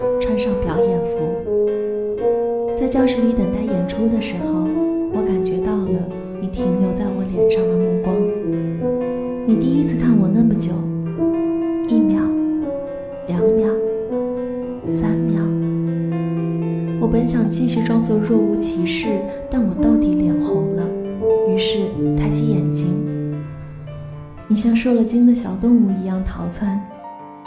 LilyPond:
\new Staff \with { instrumentName = "tuba" } { \time 4/4 \tempo 4 = 82 b4 ais4 gis4 ais4 | b4 cis'4 dis'8 e'8 fis'4 | fis4 b4 a4 gis8 e8 | b4 e2~ e16 e'8.~ |
e'16 dis'4 cis'4 a4 b8.~ | b16 e2.~ e8.~ | e4 e'4 cis'4 d'4 | g4 a4 d2 | }